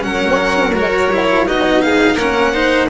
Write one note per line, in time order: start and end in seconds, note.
0.00 1.46 F#3
0.00 0.71 C#4
0.00 1.46 A#4
0.00 0.74 F#5
0.75 1.11 F#4
0.75 1.47 C#5
1.11 1.46 E4
1.46 2.14 B3
1.46 2.17 D#4
1.46 1.82 F#4
1.46 1.81 D#5
1.81 2.15 G#4
1.81 2.17 F5
2.14 2.86 A#3
2.14 2.54 C#4
2.14 2.51 A#4
2.14 2.89 F#5
2.52 2.89 D#4
2.52 2.88 C5